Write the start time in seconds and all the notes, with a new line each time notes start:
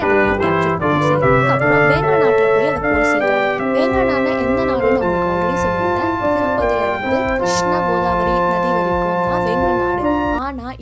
0.00 G3 D4 G4 B4
0.39 E3 E4 C5
0.79 D3 F4 A4 D5
1.00 B4
1.21 C3 G4 E5
1.40 C#5
1.58 D3 A4 D5 F5
2.00 A3 C#5 E5
2.81 D4 D5 F5
3.20 B3 G4 G5
3.59 C4 C5 E5
4.79 A3 C4 F5
5.00 F3 F4 A5
5.79 F4
5.99 E4
6.19 D4 D5
6.42 C4
6.59 A#3 G5
7.00 C4 E4 C5
7.39 F3 F4 A5
9.61 F4
9.99 D4 D5 A#5